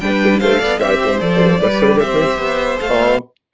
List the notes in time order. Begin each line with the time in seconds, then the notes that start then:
0.00 G3 D4 B4 G5
0.39 A3 A4 C5 F5
0.59 B3 D5
0.78 C4 G4 E5
1.00 C5
1.20 F3 A4 D5
1.60 G3 G4 B4
1.99 C4 C5 E5
2.38 B3
2.76 A3 A4 F5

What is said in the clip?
most egy ideig Skype-on fogunk beszélgetni. A